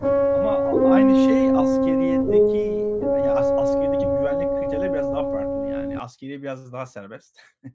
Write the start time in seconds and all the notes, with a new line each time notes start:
0.01 C#4
0.74 C4
2.26 G#3
3.01 C#4